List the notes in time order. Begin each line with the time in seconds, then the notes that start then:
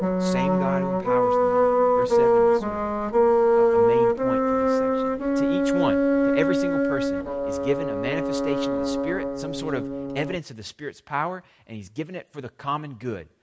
0.00 F#3
1.03 B3
2.09 A#3
2.60 G#3
3.11 A#3
4.16 C4
5.18 C#4
7.24 C#3